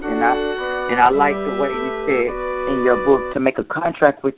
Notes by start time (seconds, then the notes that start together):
0.00 D4 F#4 A4 F#5
0.57 B3 D5
1.12 G3 G4 B4 E5
1.69 A3
2.24 B3 F#4 D5